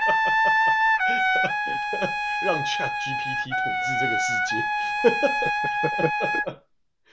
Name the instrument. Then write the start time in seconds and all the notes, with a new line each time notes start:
trumpet
0.00 A5
0.99 F#5
1.48 G#5
3.50 F#5
4.48 G#5